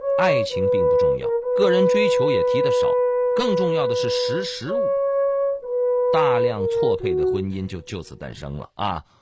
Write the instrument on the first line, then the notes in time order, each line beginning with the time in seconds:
horn
0.00 C#5
0.50 B4
1.21 A#4
1.42 B4
4.66 C#5
5.62 B4
6.55 A#4
7.00 F#4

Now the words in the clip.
爱情并不重要，个人追求也提的少，更重要的是识时务。大量错配的婚姻就就此诞生了啊！